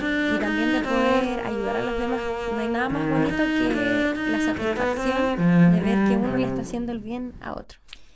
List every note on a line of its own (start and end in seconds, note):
0.00 0.41 D4
0.43 0.84 D#4
0.84 1.24 C4
1.24 2.90 A#3
2.90 3.29 D#3
3.29 3.71 D#4
3.74 4.15 D4
4.15 4.56 D#4
4.57 4.76 A3
4.76 4.97 B3
4.97 5.37 C4
5.37 5.78 F3
5.83 6.22 G3
6.22 6.64 C3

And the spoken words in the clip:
y también de poder ayudar a los demás. No hay nada más bonito que la satisfacción de ver que uno le está haciendo el bien a otro.